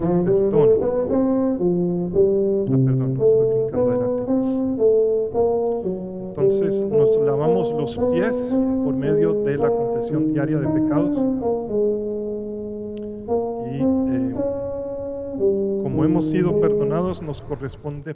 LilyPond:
\new Staff \with { instrumentName = "tuba" } { \time 4/4 \tempo 4 = 113 f8 g8 a8 b8 c'4 f4 | g4 c4 a4 b4 | c'4 a4 ais4 fis4 | g4 a4 ais4 b4 |
c'4 gis4 ais4 dis4 | dis'8 d'8 c'8 ais8 gis2~ | gis4 ais4 c'4 cis'4~ | cis'4 g4 dis4 gis4 | }